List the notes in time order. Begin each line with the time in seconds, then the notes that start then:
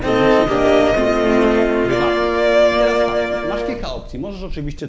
0.00 C4 D#4 A4 D#5
0.47 A#3 D4 G4
0.94 A3 C4 F4
1.90 A#3 D5